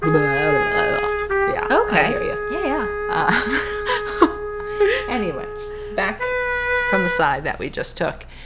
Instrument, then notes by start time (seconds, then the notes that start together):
trumpet
0.02 G#4
1.29 G4
1.54 G#4
6.19 B4